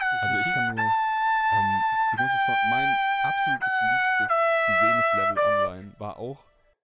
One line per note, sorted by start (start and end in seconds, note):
0.00 0.71 F#5
0.76 2.17 A5
2.17 3.59 G5
3.60 4.29 F#5
4.29 5.36 E5
5.36 5.71 D5